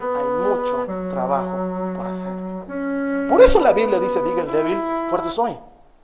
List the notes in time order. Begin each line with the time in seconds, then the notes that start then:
0.00 B3
0.86 F#3
2.67 C#4
3.57 B3
4.45 E4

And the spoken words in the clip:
hay mucho trabajo por hacer. Por eso la Biblia dice, diga el débil, fuerte soy.